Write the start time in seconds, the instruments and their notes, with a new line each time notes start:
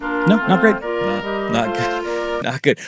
0.00 bassoon A#3, clarinet D4, oboe F4, flute A#4
0.39 bassoon A3, clarinet C4, flute C5
0.80 bassoon A#3, clarinet F4, oboe A#4, flute D5
1.21 bassoon G3, clarinet G4, flute D#5
1.61 bassoon A3, clarinet F4, oboe C5, flute F5
2.02 bassoon A#3, oboe A#4, flute D5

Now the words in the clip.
No, not great. Not not good. Not good.